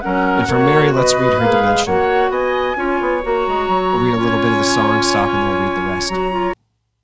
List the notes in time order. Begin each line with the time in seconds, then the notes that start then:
0.00 F#3 C#4 A#4 F#5
0.47 A#3 F#4 C#5
0.94 B3 B4 D#5
1.39 A#3 G#4 F5
1.64 G#3
1.85 A#3 F#4 C#5 F#5
2.29 B3 D#5 G#5
2.75 C#4 F4 C#5
3.00 B3
3.22 A#3 F#4 A#5
3.47 G#3
3.68 F#3
4.15 C#4 F4 G#5
6.08 F#3 F#4 A#5
6.31 F4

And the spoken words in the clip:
And for Mary, let's read her dimension. We'll read a little bit of the song, stop, and then we'll read the rest.